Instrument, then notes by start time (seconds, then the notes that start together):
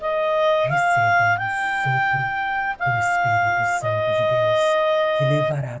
clarinet
0.00 D#5
0.69 F5
1.37 G5
2.79 F5
3.81 D#5